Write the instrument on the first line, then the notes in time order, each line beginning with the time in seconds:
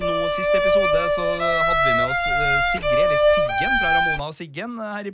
violin
0.00 D5
1.40 E5
2.07 F5
2.82 D5
3.48 G5